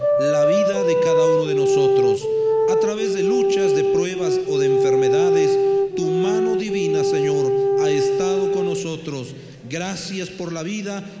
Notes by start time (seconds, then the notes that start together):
0.00 D5
0.74 B4
1.44 G4
2.20 A4
2.97 G4
4.08 F#4
4.43 G4
5.90 F#4
6.66 G4